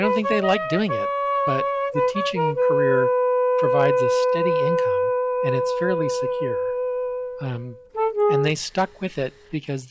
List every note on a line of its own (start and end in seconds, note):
0.00 0.21 B4
0.21 0.41 C#5
0.41 0.83 D#5
0.87 1.92 C#5
1.92 2.12 B4
2.12 2.33 C#5
2.33 2.54 A#4
2.54 7.92 B4
7.94 8.11 A4
8.11 8.54 G#4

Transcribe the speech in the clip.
don't think they liked doing it. But the teaching career provides a steady income and it's fairly secure. Um, and they stuck with it because